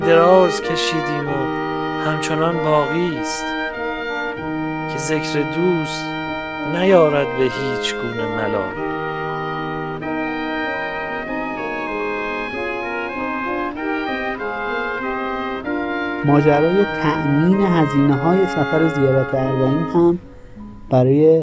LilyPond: <<
  \new Staff \with { instrumentName = "oboe" } { \time 4/4 \tempo 4 = 96 dis''4 d''4 dis''2 | f''4 g''4 f''4 g''4~ | g''1 | f''2 dis''2 |
g''2 gis''2~ | gis''2 g''4 f''4 | dis''4 f''4 g''2 | dis''4 f''2 dis''4 | }
  \new Staff \with { instrumentName = "trumpet" } { \time 4/4 ais'1~ | ais'1~ | ais'2. c''4~ | c''4 ais'2. |
dis''2~ dis''8 cis''8 c''4 | gis'8 ais'8 c''4 ais'8 dis''8 c''4~ | c''4 ais'2. | c''4 gis'2. | }
  \new Staff \with { instrumentName = "saxophone" } { \time 4/4 g'4 f'4 g'2 | d'4 dis'4. d'8 dis'4~ | dis'1~ | dis'4 d'4 g'2 |
ais'2 dis'2 | f'4 dis'8 f'8 g'4 gis'4 | g'4 f'4 dis'2~ | dis'4 cis'2 dis'4 | }
  \new Staff \with { instrumentName = "tuba" } { \time 4/4 g8 gis8 ais4 dis2 | ais4 dis'4 ais4 dis4~ | dis2 dis'8 d'8 c'8 ais8 | gis4 ais4 dis2 |
dis'4 cis'4 c'8 ais8 gis4 | cis'4 c'8 d'8 dis'8 c'8 gis8 ais8 | c'4 d'4 dis'4 dis4 | gis4 cis'2 c'4 | }
>>